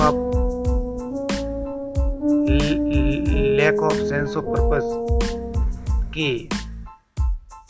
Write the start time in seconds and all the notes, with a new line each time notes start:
0.00 B3
1.10 C#4
2.20 D4
3.32 G#3
4.45 A#3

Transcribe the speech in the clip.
आप lack of sense of purpose के